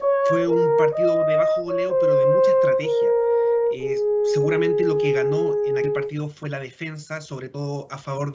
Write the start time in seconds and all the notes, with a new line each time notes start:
0.00 C#5
0.47 A#4
0.92 D#5
1.66 C#5
1.89 C5
2.82 A#4
3.79 G#4